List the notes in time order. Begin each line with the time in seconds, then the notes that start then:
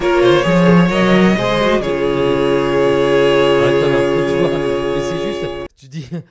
0.00 A#3 F4 A#4 C#5
0.22 C5
0.43 F3 G#4 C#5
0.90 F#3 A#4 D#5
1.37 G#3 G#4 C5
1.60 F#4
1.79 C#3 F4 G#4 C#5